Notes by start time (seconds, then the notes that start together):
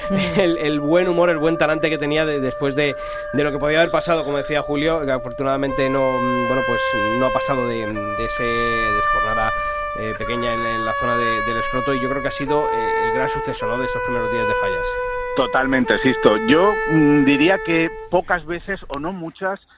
0.00 D5
5.67 C5
7.94 D5
10.19 C#5
12.46 A4
13.59 B4
15.84 A4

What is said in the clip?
el, el buen humor, el buen talante que tenía de- después de, de lo que podía haber pasado, como decía Julio, que afortunadamente no, mm, bueno, pues no ha pasado de, de, ese, de esa jornada eh, pequeña en, en la zona de- del escroto y yo creo que ha sido eh, el gran suceso ¿no? de estos primeros días de fallas. Totalmente, Sisto. Yo mm, diría que pocas veces o no muchas